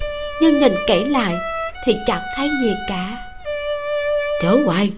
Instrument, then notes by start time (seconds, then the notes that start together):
violin
0.00 D5
1.29 E5
1.74 F#5
3.44 D5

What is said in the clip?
Nhưng nhìn kỹ lại thì chẳng thấy gì cả. Trở quay